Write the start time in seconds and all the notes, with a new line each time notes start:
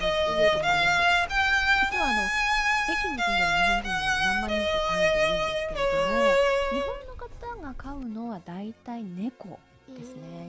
0.00 D#5
0.62 F5
1.29 G5
1.91 G#5
3.17 F5
3.84 F#5
4.47 D#5
5.75 C#5